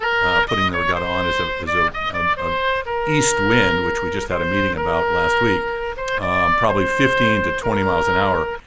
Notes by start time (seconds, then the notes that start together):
0.00 A#4
0.47 D#5
0.72 C#5
0.95 C5
1.66 D5
1.93 D#5
2.13 D5
2.36 C5
2.85 A#4
4.29 C5
4.76 A#4
5.97 C5
6.21 D5
6.68 C5
7.62 A#4